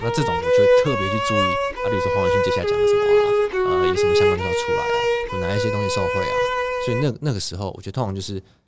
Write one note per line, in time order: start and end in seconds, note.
0.00 0.43 A#4
0.43 0.84 B4
0.84 1.72 C#5
1.75 2.61 B4
2.61 3.49 G#4
3.52 3.94 F#4
3.94 4.37 G#4
4.37 5.25 A#4
5.28 7.04 B4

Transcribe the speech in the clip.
那这种我就会特别去注意啊，比如说黄文勋接下来讲了什么啊，呃，有什么相关的要出来啊，有哪一些东西受贿啊。所以那那个时候，我觉得通常就是